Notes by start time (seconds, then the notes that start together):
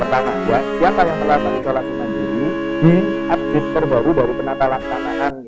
0.00 G#3 C4 G#4 E5
0.27 F#3 C#4
0.56 G#3 D#5
0.84 A4
1.06 G#2 C4 G#4
1.37 F#4
1.62 C#3 G#3 E4 C#5
4.81 C#4 E4 G#4
5.05 A#4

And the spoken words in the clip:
pertama ya, siapa yang melakukan isolasi mandiri di update terbaru dari penata laksanaan